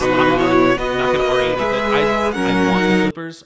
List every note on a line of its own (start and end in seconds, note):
0.00 0.77 B2
0.00 0.37 D#4
0.00 0.77 F#4
0.00 0.37 B4
0.37 0.76 E4
0.37 0.77 C#5
0.76 1.16 B3
0.76 1.54 F#4
0.76 2.33 B4
0.76 1.55 D#5
1.16 1.55 A#3
1.58 2.36 G#3
1.58 2.34 G#4
1.58 2.31 E5
2.31 3.11 F#3
2.31 2.73 C#4
2.31 3.11 A#4
2.31 3.09 F#5
2.74 3.11 D#4